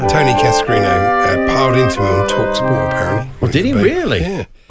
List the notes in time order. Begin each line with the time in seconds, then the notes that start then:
0.00 G3 D4 B4 G5
0.33 A3 C5
0.66 B3 G4 D5 F5
1.30 C4 D#5
1.64 C5
1.94 G3 F4 B4 D5
2.28 D#4 C5
2.59 C3 G4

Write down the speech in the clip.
No. Tony Cascarino uh, piled into him on Talk Sport, apparently. Oh, according did he Babe. really? Yeah.